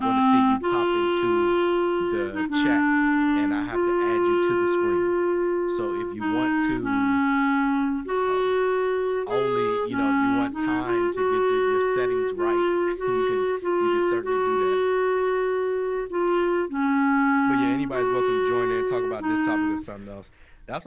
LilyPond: \new Staff \with { instrumentName = "clarinet" } { \time 4/4 \tempo 4 = 97 c'4 f'2~ f'8. dis'16 | d'2 f'2~ | f'2 dis'4 cis'4~ | cis'4 fis'2 gis'4 |
cis'4 dis'8 f'8 fis'2 | f'4 fis'4 f'4 fis'4~ | fis'2 f'4 cis'4~ | cis'4 fis'2 dis'4 | }